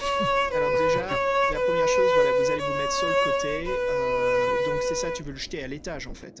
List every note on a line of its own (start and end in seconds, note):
0.00 0.51 C#5
0.51 1.03 B4
1.08 1.54 C#5
1.54 2.58 B4
2.58 3.62 C#5
3.65 5.21 B4